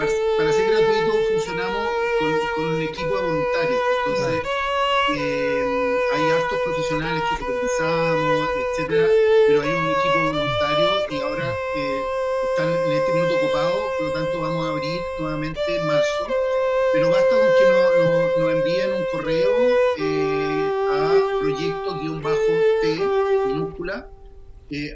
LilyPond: \new Staff \with { instrumentName = "violin" } { \time 4/4 \tempo 4 = 81 a'2 ais'2 | b'2 cis''4 b'4~ | b'4. ais'8 b'2 | a'4 cis''4 d''4 c''4~ |
c''1~ | c''4 d''4 c''2~ | c''2 b'4 g'4~ | g'2 a'4 g'4 | }